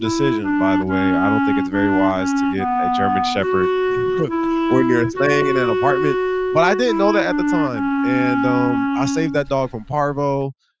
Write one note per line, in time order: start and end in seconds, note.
0.00 0.41 E4
0.41 0.84 D4
0.85 1.70 C#4
1.70 2.13 D4
2.13 2.55 C#4
2.55 3.39 B3
3.39 4.25 F#4
4.27 5.13 E4
5.13 6.84 F#4
6.84 7.25 E4
7.25 7.68 D4
7.71 9.42 C#4